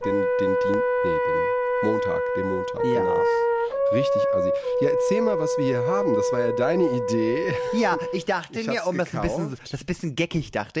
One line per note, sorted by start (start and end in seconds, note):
0.01 2.77 B4
2.77 3.70 A#4
3.70 4.62 C#5
4.62 8.28 B4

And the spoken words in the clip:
den, den, Dien, nee, den Montag, dem Montag, Ja. genau. Richtig assi. Ja, erzähl mal, was wir hier haben. Das war ja deine Idee. Ja, ich dachte Ich mir, um das ein bisschen, das ist ein bisschen geckig, dachte